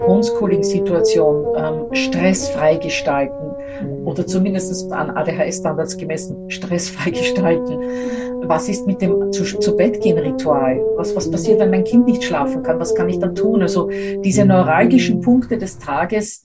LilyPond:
\new Staff \with { instrumentName = "tuba" } { \time 4/4 \tempo 4 = 126 ais4 g4 a4 ais4 | c'4 cis'2. | cis4 fis2.~ | fis2. b4~ |
b2. g4 | gis4 a8 c'8 b8 a8 gis8 e8 | a4 b4 c'8 b8 a8 f8 | g2 c4 f4 | }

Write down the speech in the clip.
Homeschooling-Situation ähm, stressfrei gestalten mhm. oder zumindest an ADHS-Standards gemessen stressfrei gestalten? Mhm. Was ist mit dem zu, zu Bett gehen Ritual? Was, was passiert, wenn mein Kind nicht schlafen kann? Was kann ich da tun? Also diese neuralgischen Punkte des Tages,